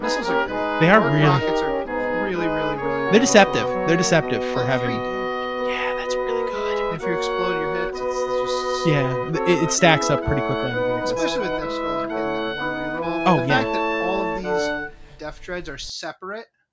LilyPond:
<<
  \new Staff \with { instrumentName = "oboe" } { \time 4/4 \tempo 4 = 129 gis'8 ais'8 b'4 ais'2 | gis'4 b'4 cis''4 dis''4 | cis''4 dis''2.~ | dis''2 e''4 fis''4~ |
fis''4 dis''2. | cis''8 dis''8 e''4 fis''2 | gis''8 fis''8 e''4 fis''2 | gis''4 a''2 fis''4 | }
  \new Staff \with { instrumentName = "saxophone" } { \time 4/4 dis'8 g'8 gis'2 g'4 | dis'4 gis'4. fis'4.~ | fis'1~ | fis'4 b'2 cis''4~ |
cis''4 b'2. | a'4 gis'4 cis''4 b'4~ | b'2 cis''4 b'4~ | b'4 cis''2 a'4 | }
  \new Staff \with { instrumentName = "horn" } { \time 4/4 b8 cis'8 dis'4 e'4 dis'8 cis'8 | b4 dis'4 cis'4. b8~ | b8 ais8 b2.~ | b4 fis'4 gis'4 fis'4~ |
fis'1~ | fis'4 e'2 dis'4 | e'8 dis'8 e'2 dis'4 | e'2. d'4 | }
  \new Staff \with { instrumentName = "bassoon" } { \time 4/4 b8 ais8 gis4 cis4 dis4 | gis,4 gis4 ais4 b4 | fis4 b,2. | b4. ais8 gis4 ais4~ |
ais4 b2. | c'4 cis'8 b8 a4 b4 | e4 gis4 a4 b4 | e4 a2 d4 | }
>>